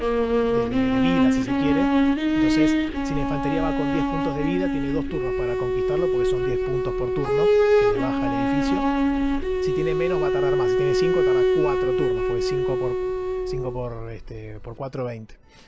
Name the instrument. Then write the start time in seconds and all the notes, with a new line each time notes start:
viola
0.00 A#3
0.71 C4
1.47 C#4
2.16 D#4
2.93 C#4
5.10 F#4
7.24 G#4
7.96 C#4
9.42 F#4